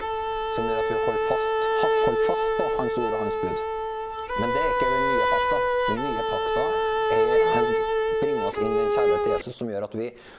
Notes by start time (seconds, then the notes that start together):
0.00 A4
4.28 B4
5.96 A4
8.54 G#4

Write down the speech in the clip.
Som gjør at vi holder fast, holder fast på Hans ord og Hans bud. Men det er ikke den nye pakta. Den nye pakta er en, bringer oss inn i en kjærlighet til Jesus som gjør at vi